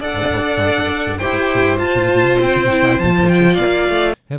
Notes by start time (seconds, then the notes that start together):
0.00 D4 A4 D5 F#5
1.17 E4 G4 C5 G5
1.78 F4 A5
2.39 C4 G5
2.70 E4
2.99 F3 F4 A5
3.28 G5
3.54 A#3 D5 F5
3.88 A3